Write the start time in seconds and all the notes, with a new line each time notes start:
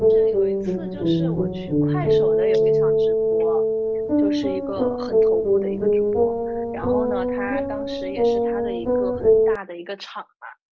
0.00 A3
0.33 G3
0.65 F#3
1.01 E3
1.36 F#3
1.69 D3
2.04 A3
4.09 D4
4.42 C#4
4.79 B3
5.11 A3
5.44 G3
5.80 G#3
6.14 A#3
6.83 B3
7.50 C#4
8.16 A#3
8.85 B3
9.22 A3